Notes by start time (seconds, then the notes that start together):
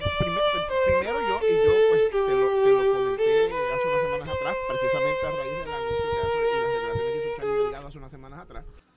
0.00 D5
0.68 C5
1.05 A#4
1.41 A4
2.11 G4
3.18 A4
3.50 B4
4.26 C5
5.65 A#4
7.39 G#4